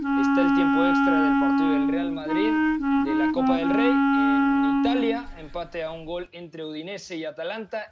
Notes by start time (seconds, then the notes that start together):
0.00 C#4
2.25 D#4
2.78 C#4
3.04 D#4
3.33 C4
3.58 C#4